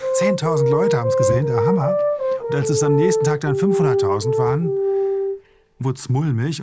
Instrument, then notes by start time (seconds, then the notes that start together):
horn
0.00 C5
0.41 A#4
1.01 C5
1.41 A#4
1.81 D5
2.19 C5
2.40 A#4
2.60 A4
3.43 G4
4.21 A4
4.60 G4